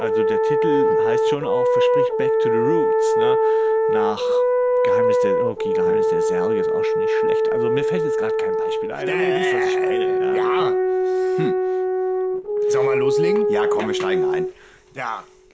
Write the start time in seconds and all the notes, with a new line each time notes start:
0.00 A4
1.40 B4
2.09 A4
4.17 B4
5.56 A4
8.99 F#4
12.44 G#4
13.83 F#4